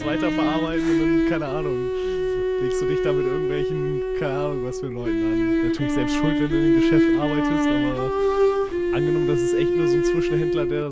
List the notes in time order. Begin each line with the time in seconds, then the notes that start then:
0.00 D#4
0.71 E4
1.46 F#4
5.05 E4
5.78 D4
6.50 E4
7.21 D4
7.96 G4
8.70 F4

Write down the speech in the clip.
Ja. weiterverarbeiten und dann, keine Ahnung, legst du dich da mit irgendwelchen, keine Ahnung, was für Leuten an. Natürlich selbst schuld, wenn du in dem Geschäft arbeitest, aber angenommen, das ist echt nur so ein Zwischenhändler, der da